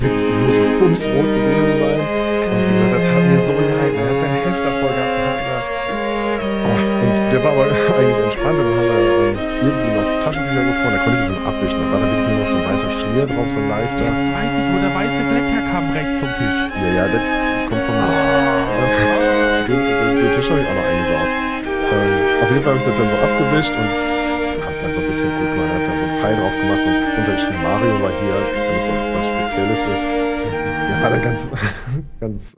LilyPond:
<<
  \new Staff \with { instrumentName = "violin" } { \time 4/4 \tempo 4 = 61 gis'4 dis''2. | f''2~ f''8 dis''4.~ | dis''8 cis''4 dis''4 f''4 dis''8~ | dis''4. f''2~ f''8~ |
f''8 fis''8 gis''4 fis''4 gis''8 fis''8 | f''8 g''16 gis''4~ gis''16 g''4 f''4~ | f''4 g''2.~ | g''4 f''2 g''4 | }
  \new Staff \with { instrumentName = "violin" } { \time 4/4 dis'4 ais'4 c''2 | cis''2.~ cis''8 c''8~ | c''8 ais'4 gis'2~ gis'8~ | gis'1~ |
gis'2 cis''4 c''4 | gis'4 c''4 g'4 c''4 | ais'1 | c''2 ais'2 | }
  \new Staff \with { instrumentName = "viola" } { \time 4/4 c'4 dis'4 gis'2~ | gis'4. ais'2 gis'8~ | gis'8 f'4 dis'4 cis'4 c'8~ | c'4. cis'2~ cis'8~ |
cis'4 dis'4 cis'4 dis'4 | cis'4 dis'2. | d'4 dis'2.~ | dis'2 d'4 ais4 | }
  \new Staff \with { instrumentName = "cello" } { \time 4/4 gis4 g4 gis8 fis8 f8 dis8 | cis8 cis'8 c'8 ais8 gis8 g4 gis8~ | gis8 ais4 c'4 cis'4 gis8~ | gis4. cis2~ cis8 |
cis'4 c'4 ais4 gis4 | cis'4 c'4 ais4 gis4 | ais4 dis2 dis'8 d'8 | c'8 ais8 gis4 ais4 dis4 | }
>>